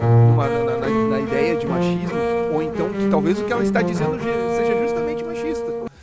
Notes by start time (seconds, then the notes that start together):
0.00 A#2
0.41 A#3
0.85 A3
1.27 A#3
1.67 F3
2.10 A#3
2.74 G#3
2.92 G3
3.33 G#3
3.55 G3
3.76 F3
3.98 D#3
4.20 A#3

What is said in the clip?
numa, na, na, na, ideia de machismo, ou então que talvez o que ela está dizendo seja justamente machista.